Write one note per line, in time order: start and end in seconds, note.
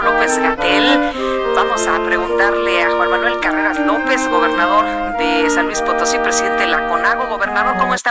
0.00 0.56 D#3
0.00 0.26 A#3
0.00 0.27 G4
0.00 0.55 G5
0.26 0.55 C4
0.26 0.56 A4
0.56 0.84 D3
0.56 1.14 D4
0.56 1.14 B4
0.56 1.13 F5
0.86 1.12 D4
1.12 1.40 C4
1.12 1.73 G4
1.12 2.28 C5
1.12 2.29 D#5
1.43 1.71 A#3
1.71 2.26 A3
1.71 3.44 F4
2.26 3.40 A#3
2.26 3.97 A#4
2.26 3.42 D5
3.40 3.69 D#4
3.40 5.16 D#4
3.40 4.56 G5
3.74 4.02 D4
3.97 4.28 C4
3.97 5.12 C5
4.28 4.56 A#3
4.56 5.13 G#3
4.56 5.41 F5
5.13 5.71 A#3
5.13 5.73 D4
5.13 5.70 A#4
5.41 7.98 D#5
5.70 7.43 D#3
5.70 7.43 A#3
5.70 7.42 G4
7.43 7.72 G#3
7.43 7.98 B3
7.43 7.98 G#4
7.72 7.98 F#3